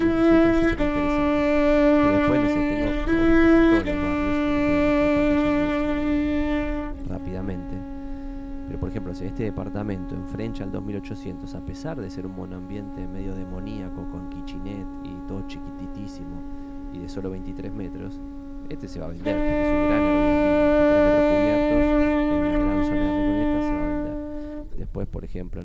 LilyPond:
\new Staff \with { instrumentName = "viola" } { \time 4/4 \tempo 4 = 78 e'4 d'2. | e'4 d'2.~ | d'4 cis'2.~ | cis'1~ |
cis'1~ | cis'1~ | cis'4 d'2.~ | d'1 | }